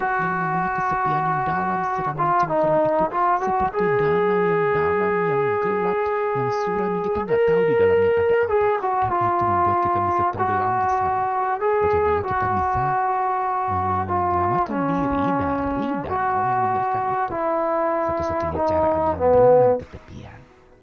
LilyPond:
\new Staff \with { instrumentName = "trombone" } { \time 4/4 \tempo 4 = 97 fis'2.~ fis'8 f'8 | dis'4 f'8 fis'8 gis'2~ | gis'2.~ gis'8. ais'16~ | ais'4.~ ais'16 gis'8 fis'8 f'4~ f'16~ |
f'8. fis'2 gis'4 fis'16~ | fis'2~ fis'8. f'4 cis'16~ | cis'2 fis'2 | e'2 dis'4 b4 | }